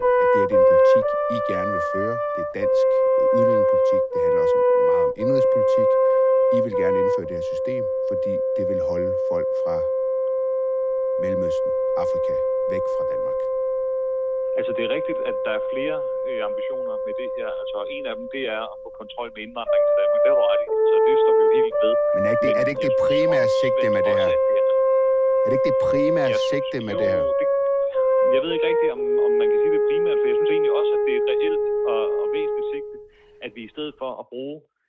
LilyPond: \new Staff \with { instrumentName = "horn" } { \time 4/4 \tempo 4 = 58 b'8 c''8 d''4. c''4. | b'4 c''4. b'8 c''4~ | c''1~ | c''1~ |
c''2. d''4 | a'4 d''4 c''2~ | c''2 cis''4 c''8 ais'8 | gis'1 | }